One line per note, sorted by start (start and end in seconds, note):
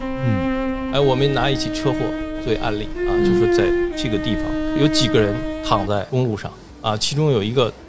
0.00 0.97 C4
0.99 2.95 D#4
2.95 3.91 F4
3.91 5.87 D#4